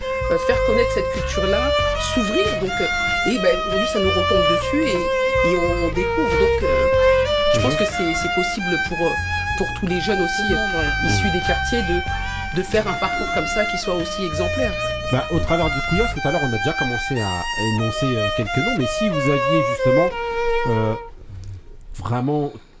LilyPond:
\new Staff \with { instrumentName = "violin" } { \time 4/4 \tempo 4 = 91 c''2 d''4 dis''4 | f''4 dis''4 d''4 c''4~ | c''4 ais'4 c''4 d''8 dis''8 | f''4 g''8 gis''4. g''4~ |
g''2.~ g''8 f''8~ | f''4 dis''2~ dis''8 f''8~ | f''8 g''4. ais''4 dis''4 | f''8 dis''8 cis''4 c''8 ais'4. | }